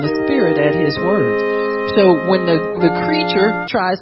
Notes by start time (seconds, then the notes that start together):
0.00 A#3 D#4 G4 D#5
0.93 G#3 C4 G#4
2.74 F3 D4 F5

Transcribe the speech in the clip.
the spirit at his words. So when the, the creature tries